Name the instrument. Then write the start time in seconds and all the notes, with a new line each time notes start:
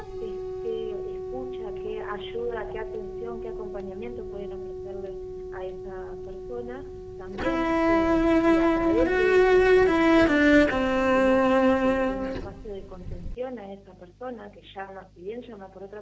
cello
0.00 F#4
7.43 E4
9.06 F#4
9.86 E4
10.27 D4
10.70 C4